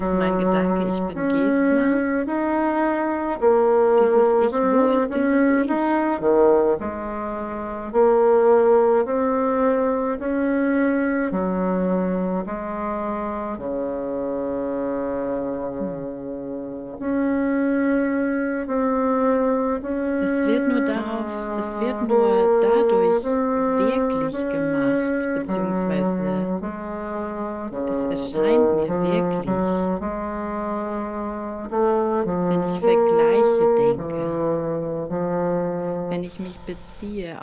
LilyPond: \new Staff \with { instrumentName = "bassoon" } { \time 4/4 \tempo 4 = 53 fis4 cis'4 dis'4 ais4 | c'8 cis'8 dis'8 dis8 gis4 ais4 | c'4 cis'4 fis4 gis4 | cis2. cis'4~ |
cis'8 c'4 cis'4 gis4 ais8~ | ais8 c'4 cis'4 fis4 gis8~ | gis8 cis8 dis8 f8 fis8 gis4. | a8 f8 ais4 e4 f4 | }